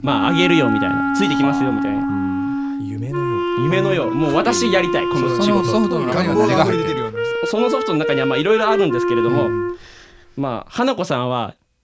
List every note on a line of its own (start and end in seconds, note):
0.00 3.09 C#4
3.09 3.98 F4
3.98 4.43 E4
4.44 6.21 F4
6.21 6.65 E4
6.65 7.10 A4
7.12 7.54 A#4
7.54 7.98 A4
7.99 8.44 A#4
8.45 8.66 A4
8.66 8.87 G4
8.87 9.76 F4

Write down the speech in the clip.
まああげるよみたいな。ついてきますよみたいな。夢のよ夢のよう。もう私やりたい。このそ仕事。のソフトの中にはような。そのソフトの中にはまあいろいろあるんですけれどもまあ花子さんは